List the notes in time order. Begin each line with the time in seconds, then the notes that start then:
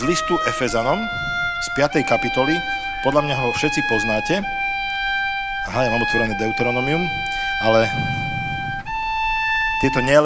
0.00 D#5
0.66 F5
1.89 G5
3.16 G#5
4.42 G5
5.72 G#5
6.30 G5
8.85 A5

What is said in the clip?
listu Efezanom, z 5. kapitoly. Podľa mňa ho všetci poznáte. Aha, ja mám otvorené Deuteronomium, ale tieto